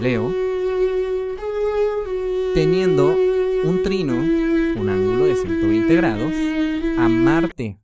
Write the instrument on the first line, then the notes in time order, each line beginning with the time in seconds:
viola
0.00 F#4
1.38 G#4
2.05 F#4
4.08 E4
4.77 F#4
5.46 E4
6.15 D#4
6.81 E4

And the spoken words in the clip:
Leo, teniendo un trino, un ángulo de 120 grados, a Marte